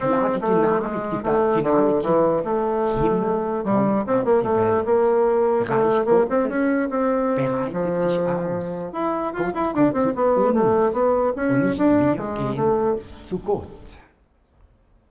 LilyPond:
\new Staff \with { instrumentName = "bassoon" } { \time 4/4 \tempo 4 = 148 c'4 a4 gis4 a4 | d4 e4 a2~ | a4 g4 c'8 ais8 a4 | ais2 a4 ais8 c'8 |
cis'4 c'2 f4~ | f2 e'4 f'8 e'8 | d'8 c'8 b4 a4 b4 | cis'4 d'4 gis4 a4 | }